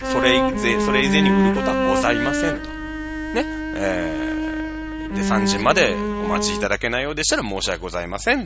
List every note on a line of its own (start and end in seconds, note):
0.01 0.52 C4
0.52 1.03 G#3
1.03 1.55 G3
1.55 2.05 C4
2.05 2.56 D4
2.56 5.10 D#4
5.10 5.61 G3
5.64 6.65 G#3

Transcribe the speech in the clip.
それ以前、それ以前に売ることはございませんと。ね、えー、で、3時までお待ちいただけないようでしたら申し訳ございません。